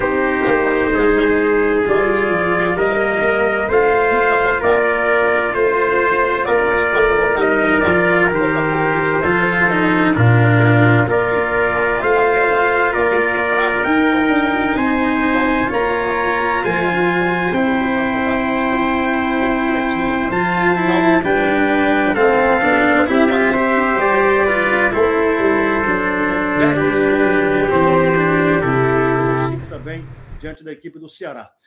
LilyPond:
<<
  \new Staff \with { instrumentName = "trumpet" } { \time 4/4 \tempo 4 = 65 c''2 d''4 dis''4 | f''4 d''4 c''4 d''4 | dis''8 d''8 c''2 ais'4 | d''4 f''4 d''4 g''4 |
gis''4 ais''4 gis''4 g''4~ | g''2 a''4 g''4 | f''4 e''4 d''4 c''4~ | c''4 b'4 c''4 a'4 | }
  \new Staff \with { instrumentName = "trumpet" } { \time 4/4 g'4 gis'2 ais'4 | c''4 ais'4 c''4 ais'4~ | ais'2 a'4 f'4 | ais'4 c''4 ais'2 |
c''4 cis''4 c''2~ | c''2. b'4 | a'4 g'8 c''4 b'8 a'4~ | a'4 g'2. | }
  \new Staff \with { instrumentName = "cello" } { \time 4/4 dis'2 f'4 ais4 | f'1 | dis'8 f'8 g'4 f'8 dis'8 d'4 | f'2. dis'4~ |
dis'4 f'2 e'4~ | e'2 f'8 e'8 d'4 | c'8 d'8 e'16 f'16 g'4 f'8 e'4 | d'2 c'8 d'8 e'4 | }
  \new Staff \with { instrumentName = "tuba" } { \time 4/4 c'8 ais8 gis4 g8 f8 g4 | a4 ais4 a4 ais8 a8 | g8 f8 dis4 f4 ais,4 | ais4 a4 ais4 dis'8 d'8 |
c'4 ais4 f4 c'4~ | c'2 f4 g4 | a8 b8 c'4 g4 a8 g8 | fis8. d16 g8 fis8 e4 c4 | }
>>